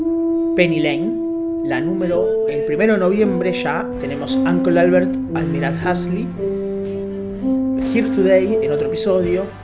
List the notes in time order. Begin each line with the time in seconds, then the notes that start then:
0.00 E4
2.13 A3
3.22 B3
4.27 C4
5.28 E3
5.83 F3
6.36 G3
7.41 C4
8.46 A3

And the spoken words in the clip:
Penny Lane. La número, el primero de noviembre ya tenemos Uncle Albert, Admiral Hasley, Here Today en otro episodio,